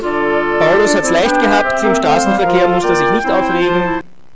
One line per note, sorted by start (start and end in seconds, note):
0.00 0.82 D3
0.00 1.00 F4
0.00 1.23 A4
0.00 1.22 D5
0.84 1.01 D4
1.01 1.21 C4
1.01 1.22 E4
1.22 1.62 B3
1.22 1.62 D4
1.22 2.02 G4
1.22 1.41 G5
1.41 1.61 F5
1.62 1.82 C4
1.62 2.42 C4
1.62 2.03 E5
1.83 2.01 A#3
2.01 2.21 A3
2.01 2.39 C5
2.01 2.82 F5
2.23 2.42 G3
2.39 2.82 F3
2.39 3.22 F4
2.39 2.59 A#4
2.62 2.81 A4
2.81 3.22 A#3
2.81 3.21 D5
2.81 3.60 G5
3.22 3.62 C4
3.22 3.62 E4
3.22 4.01 C5
3.60 4.01 F3
3.60 3.83 F4
3.60 4.00 A5
3.83 4.01 E4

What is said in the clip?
Paulus hat es leicht gehabt, im Straßenverkehr musste er sich nicht aufregen.